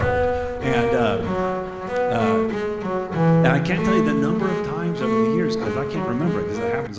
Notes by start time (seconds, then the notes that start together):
0.00 B3
0.62 A#3
1.25 F#3
1.88 B3
2.19 A3
2.51 G#3
2.82 F#3
3.14 E3
3.77 A3
4.38 G#3
4.99 A3
5.63 G#3
5.94 F#3
6.25 G#3
6.55 A#3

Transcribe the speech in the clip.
old. And um, uh, and I can't tell you the number of times over the years because I can't remember it because it happens